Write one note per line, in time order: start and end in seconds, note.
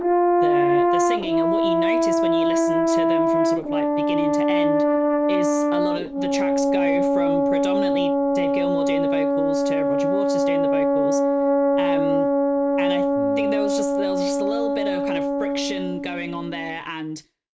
0.00 1.20 F4
1.22 3.62 E4
3.63 6.03 D4
6.04 16.81 C#4